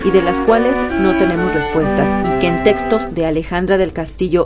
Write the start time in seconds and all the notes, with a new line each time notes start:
0.00 A#3 C#4 F#4 C#5
0.46 B3 D5
0.89 C#4 E4 G5
1.34 A3 D4 A4 F#5
1.56 D4
1.80 G3 B3 G4 D5
2.23 C3 C4 E5
2.70 B3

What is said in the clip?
y de las cuales no tenemos respuestas, y que en textos de Alejandra del Castillo